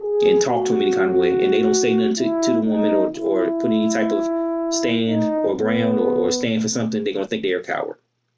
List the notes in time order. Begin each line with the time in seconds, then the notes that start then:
0.00 G#4
0.47 F#4
2.16 E4
2.64 D#4
3.14 E4
5.06 D#4
5.55 B3